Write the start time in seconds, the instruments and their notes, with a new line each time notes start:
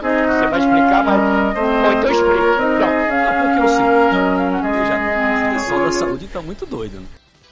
0.00 bassoon C4, clarinet D#4, oboe G#4, flute D#5
0.27 oboe F#4
0.50 bassoon C#4, clarinet C#4, oboe F4, flute F5
1.03 bassoon G3, oboe A#4, flute D#5
1.54 bassoon A3, clarinet C4, oboe C5
2.06 bassoon A#3, clarinet F4, oboe A#4, flute C#5
2.55 bassoon C4, clarinet D#4, flute D#5
2.80 oboe G#4
3.06 bassoon C#4, clarinet C#4, flute F5
3.59 bassoon A#3, oboe A#4
4.10 bassoon F#3, flute D#5
4.37 flute F5
4.51 flute F#5
4.62 bassoon G#3, oboe G#4, flute D#5
5.13 clarinet C4
5.52 flute C#5
5.65 bassoon C#3, clarinet F4